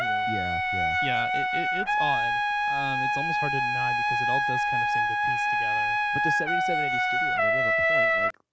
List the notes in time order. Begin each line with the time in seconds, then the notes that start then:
0.00 F#5
1.85 G#5
6.46 F#5
7.37 E5